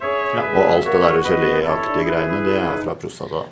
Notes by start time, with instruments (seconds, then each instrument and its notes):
0.00 tuba C#4, trombone G#4, trumpet C#5 E5
0.40 tuba G#3, trumpet B4
0.83 tuba A#3, trombone F#4, trumpet C#5
1.22 tuba B3, trumpet B4 D#5
1.61 tuba C#4, trombone E4, trumpet A4 C#5
1.87 tuba D4
2.04 tuba E4, trumpet G#4 B4
2.69 tuba D#4